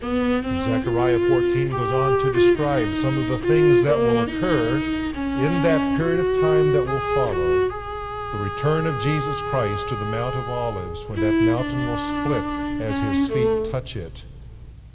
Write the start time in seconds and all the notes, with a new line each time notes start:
0.01 B3
0.42 C4
0.84 F4
1.71 G4
2.34 F4
2.55 D#4
3.43 F4
3.86 A#3
4.27 D#4
5.14 C#4
6.00 F#4
6.86 G#4
7.31 F#4
7.69 G#4
11.16 E4
11.57 D4
12.86 C#4
13.29 A3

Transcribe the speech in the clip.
And Zechariah 14 goes on to describe some of the things that will occur in that period of time that will follow, the return of Jesus Christ to the Mount of Olives, when that mountain will split as his feet touch it.